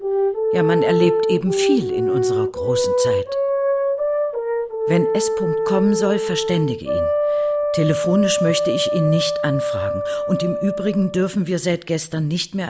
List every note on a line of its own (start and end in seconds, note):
0.00 0.34 G4
0.34 1.42 A4
1.45 1.78 G4
1.78 2.51 F#4
2.54 3.26 B4
3.26 3.98 C#5
3.98 4.33 D5
4.33 4.69 A#4
4.69 6.84 A4
6.84 11.54 D5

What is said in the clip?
Ja, man erlebt eben viel in unserer großen Zeit. Wenn S. kommen soll, verständige ihn. Telefonisch möchte ich ihn nicht anfragen, und im Übrigen dürfen wir seit gestern nicht mehr